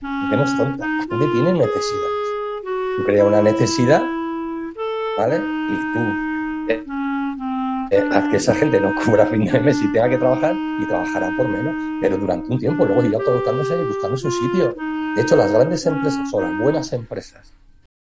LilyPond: \new Staff \with { instrumentName = "clarinet" } { \time 4/4 \tempo 4 = 114 cis'4. dis'8 f'4 gis'4~ | gis'4 fis'4 e'2~ | e'4 a'4 dis'2~ | dis'4 cis'4 c'4 d'4 |
dis'2 d'4 dis'4~ | dis'1 | d'4 g'2 f'4 | dis'2 cis'4 dis'4 | }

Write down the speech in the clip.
La gente no es tonta, la gente tiene necesidades. Tú creas una necesidad, ¿vale? Y tú eh, eh, haz que esa gente no cubra fin de mes y tenga que trabajar y trabajará por menos, pero durante un tiempo, luego irá colocándose y buscando su sitio. De hecho, las grandes empresas o las buenas empresas